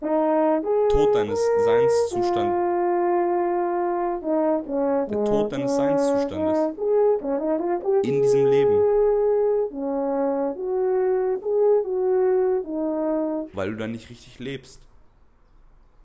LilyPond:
\new Staff \with { instrumentName = "horn" } { \time 4/4 \tempo 4 = 142 dis'4. gis'4. ais'4~ | ais'4 f'2.~ | f'2 dis'4 cis'4 | gis4 cis'2 dis'4 |
gis'4 cis'8 dis'8 f'8 g'8 gis'4~ | gis'2. cis'4~ | cis'4 fis'2 gis'4 | fis'2 dis'2 | }